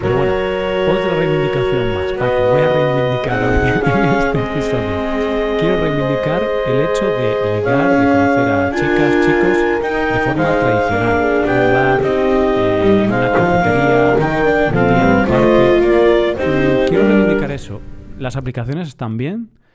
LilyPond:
<<
  \new Staff \with { instrumentName = "clarinet" } { \time 4/4 \tempo 4 = 110 cis''1 | dis''2 fis''4 f''4 | dis''1~ | dis''2 f''2 |
gis''2 g''4 f''4~ | f''4 g''4 dis''2 | f''2 g''4 f''4 | dis''4 d''4 c''4 ais'4 | }
  \new Staff \with { instrumentName = "horn" } { \time 4/4 ais'1 | b'2 gis'2~ | gis'2. c''4~ | c''2 cis''2 |
ais'2. c''4 | ais'8 gis'8 g'2. | c''4 ais'2 a'8 b'8 | c''4 ais'4 g'2 | }
  \new Staff \with { instrumentName = "viola" } { \time 4/4 fis'1~ | fis'2 dis'4 cis'4 | c'2. gis'4~ | gis'1 |
f'2 dis'2 | d'2 dis'2~ | dis'4 d'4 dis'8 d'8 c'4 | f'2 dis'4 d'4 | }
  \new Staff \with { instrumentName = "double bass" } { \time 4/4 fis1 | b2 c'4 cis'4 | gis1~ | gis2 cis'2 |
d'2 dis'4 gis4 | ais4 b4 c'4. g8 | gis8 f8 ais4 dis4 f8 g8 | a4 ais4 c'4 g4 | }
>>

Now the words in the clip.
Pero bueno, otra reivindicación más, Paco. Voy a reivindicar hoy en este episodio. Quiero reivindicar el hecho de ligar, de conocer a chicas, chicos, de forma tradicional, en un bar, eh, en una cafetería, un día en el parque. Mm, quiero reivindicar eso. Las aplicaciones están bien,